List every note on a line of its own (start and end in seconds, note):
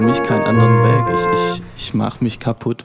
0.00 0.52 A#3
0.00 0.28 C#4
0.00 0.26 F4
0.00 1.03 C#5
0.26 0.54 D#4
0.26 0.39 G4
0.43 0.51 G#4
0.51 1.05 A#2
0.51 1.58 F4
0.51 1.03 A#4
1.05 1.58 F3
1.05 1.57 A4
1.05 1.57 C5